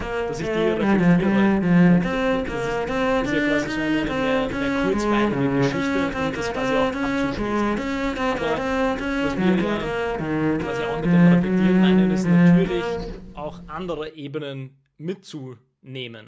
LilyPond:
\new Staff \with { instrumentName = "cello" } { \time 4/4 \tempo 4 = 147 ais4 a4 g8 f8 g4 | f4 c'4 ais4 c'4 | d'4 dis'4 c'4 cis'4 | gis4 cis4 cis'4 c'8 ais8 |
c'4 cis'4 gis4 cis'4 | c'8 ais8 c'4 cis'4 fis8 gis8 | ais4 dis4 ais4 f4 | fis2 f4 ais4 | }